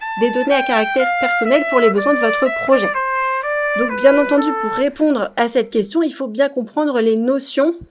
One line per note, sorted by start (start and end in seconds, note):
0.00 0.49 A5
0.49 0.98 G5
0.98 1.45 F5
1.45 1.94 E5
1.97 2.45 D5
2.45 2.69 E5
2.71 2.94 D5
2.94 3.42 C5
3.42 3.89 D5
3.89 4.37 B4
4.37 4.86 A4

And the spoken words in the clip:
des données à caractère personnel pour les besoins de votre projet? Donc bien entendu, pour répondre à cette question, il faut bien comprendre les notions